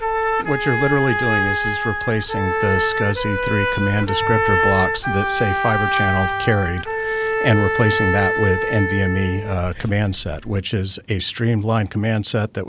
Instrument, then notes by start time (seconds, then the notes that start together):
oboe
0.00 A4
0.44 G#4
2.28 A4
3.15 B4
4.07 A4
5.02 G4
6.85 A4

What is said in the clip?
What you're literally doing is is replacing the SCSI three command descriptor blocks that say fiber channel carried, and replacing that with NVMe uh, command set, which is a streamlined command set that